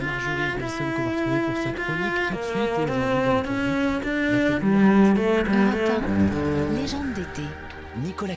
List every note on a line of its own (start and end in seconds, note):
0.00 0.57 F4
0.60 1.74 E4
1.77 2.32 F4
2.32 2.88 A#3
2.88 3.44 C4
3.44 4.01 C#4
4.03 4.60 D4
4.61 5.16 G3
5.16 5.45 A3
5.47 5.72 G3
5.72 6.00 A3
6.05 6.30 G2
6.30 6.87 D3